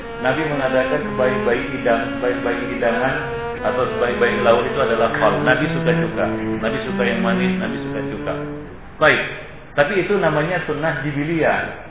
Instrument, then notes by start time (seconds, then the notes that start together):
cello
0.00 A#3
0.50 C4
1.01 G#3
1.54 C#4
2.83 B3
3.06 A#3
3.57 B3
3.84 A3
4.07 G#3
4.61 A3
5.09 D3
5.60 E3
6.09 A2
6.61 A3
6.87 G3
7.11 F#3
7.65 C#3
8.14 D3